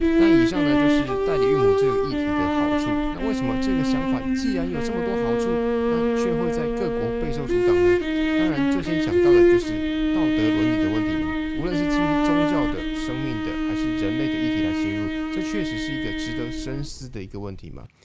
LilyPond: \new Staff \with { instrumentName = "viola" } { \time 4/4 \tempo 4 = 114 e'4 d'4 g'2 | d'2 c'2~ | c'4 ais2.~ | ais2~ ais16 f'4 dis'8.~ |
dis'16 cis'8 dis'8 f'4 dis'4.~ dis'16~ | dis'2~ dis'16 d'4.~ d'16~ | d'16 dis'2.~ dis'8.~ | dis'1 | }